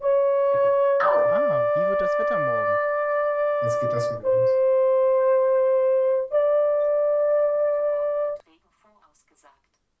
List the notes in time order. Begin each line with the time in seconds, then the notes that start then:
0.00 C#5
1.03 D5
4.23 C5
6.31 D5